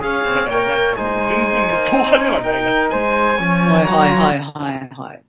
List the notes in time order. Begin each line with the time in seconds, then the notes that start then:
0.00 C#4 G#4 C#5 F5
0.24 C4
0.47 A#3 A#4 G5
0.96 G#3 D#4 C5 G#5
1.71 A#3
1.93 C4
2.17 C#4
2.41 D#4 A#4 G5
2.89 G#3 C5 G#5
3.37 F3 C#4 C#5
3.83 F#3 F#4 A#5
4.09 F4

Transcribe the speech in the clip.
だからなんかもう全然無党派ではないなっていう。はいはいはいはいはい。